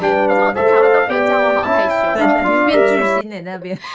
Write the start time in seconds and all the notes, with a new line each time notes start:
0.00 G3 D4 B4 G5
0.28 F5
0.53 A3 A4 C5 E5
0.82 F5
1.08 B3 G4 D5 G5
1.63 C#4 E4 E5 A5
1.89 G5
2.18 D4 F5
2.43 F4 D5
2.72 G3 A#4 E5
2.98 E4 C#5